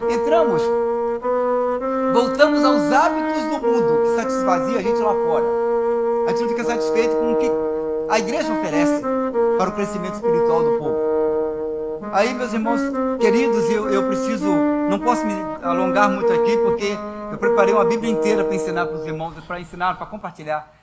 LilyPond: \new Staff \with { instrumentName = "bassoon" } { \time 4/4 \tempo 4 = 100 ais2 b4 c'4 | d'4 dis'4 ais4 c'4 | ais2. dis4~ | dis2 dis'8 d'8 c'8 ais8 |
gis4 ais4 dis2 | gis4 cis'8 c'8 ais4 c'4 | d'4 dis'4 c'4 ais4 | gis4 ais4 dis2 | }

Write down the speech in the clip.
entramos, voltamos aos hábitos do mundo que satisfazia a gente lá fora. A gente não fica satisfeito com o que a igreja oferece para o crescimento espiritual do povo. Aí, meus irmãos queridos, eu, eu preciso, não posso me alongar muito aqui, porque eu preparei uma Bíblia inteira para ensinar para os irmãos, para ensinar, para compartilhar